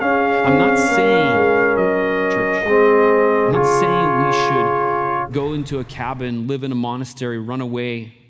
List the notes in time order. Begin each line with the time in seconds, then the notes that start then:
0.00 C#4 G#4 F5
0.45 C4
0.88 A#3 A#4
1.34 G#3
1.76 F#3 D#5
2.63 G#3 C4 G#4
3.52 C#3 F4 C#5